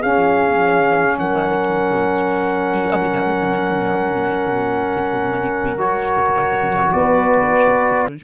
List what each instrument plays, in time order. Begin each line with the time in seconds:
0.00 trombone C#4, tuba C#4, horn G#4, trumpet F5
1.18 tuba F#3, horn A#4, trumpet F#5
5.77 trombone F#4, trumpet C#5
6.92 tuba B3, horn B4, trumpet D5